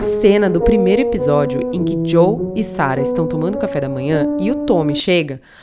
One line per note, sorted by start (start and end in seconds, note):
0.00 0.57 G#3
0.60 1.17 A#3
1.17 1.76 B3
1.77 2.36 E3
2.37 2.95 F#3
2.95 3.51 B3
3.51 4.09 C#4
4.11 5.00 D4